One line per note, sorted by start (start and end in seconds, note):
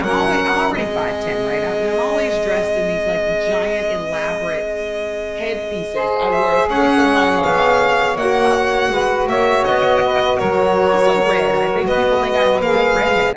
0.00 0.74 F#3
0.00 0.77 C#4
0.00 0.75 A#4
0.00 0.74 F#5
0.74 6.68 G#3
0.74 5.94 C4
0.74 5.93 G#4
0.74 6.29 D#5
5.93 8.16 G#4
5.93 6.67 C5
6.31 6.68 E5
6.68 7.42 C#4
6.68 8.90 C#5
6.68 7.42 F#5
7.42 8.16 B3
7.42 8.16 F5
8.16 8.90 A#3
8.16 12.61 F#4
8.16 9.28 F#5
8.90 9.27 G#3
8.90 9.28 B4
9.27 9.64 A#3
9.27 10.02 C#5
9.27 9.64 E5
9.64 10.41 B3
9.64 10.38 D#5
10.04 10.37 B4
10.37 11.87 F#3
10.37 11.85 A#4
10.37 11.86 C#5
11.85 12.60 B3
11.85 13.33 B4
11.85 12.60 D#5
12.60 12.97 A#3
12.60 13.33 G#4
12.60 13.33 F5
12.97 13.33 G#3